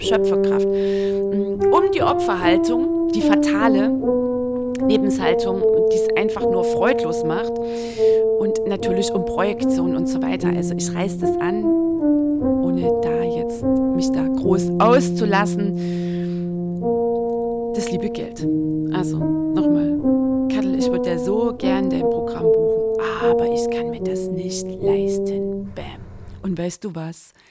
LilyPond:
\new Staff \with { instrumentName = "tuba" } { \time 4/4 \tempo 4 = 75 g2 g'8 f'8 e'4 | d'8 c'8 b4 c'8 ais8 a4 | ais2 a4 ais4 | c'4 f4 f'8 e'8 d'8 c'8 |
ais4 c'4 f2~ | f4 ais2 dis4 | dis'8 d'8 c'4 b4 c'8 ais8 | a4 ais4 fis4 g4 | }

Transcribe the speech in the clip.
Schöpferkraft, mm, um die Opferhaltung, die fatale Lebenshaltung, die es einfach nur freudlos macht und natürlich um Projektion und so weiter. Also ich reiß das an, ohne da jetzt mich da groß auszulassen. Das liebe Geld. Also, nochmal. Kattel, ich würde ja so gern dein Programm buchen, aber ich kann mir das nicht leisten. Bam. Und weißt du was?